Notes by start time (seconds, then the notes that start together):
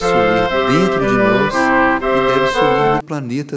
0.00 F3 A4 C5 F5
0.49 C4 G4 E5
0.99 G3 B4 D5
1.49 C3 E4 G4 C5
2.00 C4 G4 C5 E5
2.52 B3 A4 F#5
2.77 A3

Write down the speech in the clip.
se unir dentro de nós e deve se unir no planeta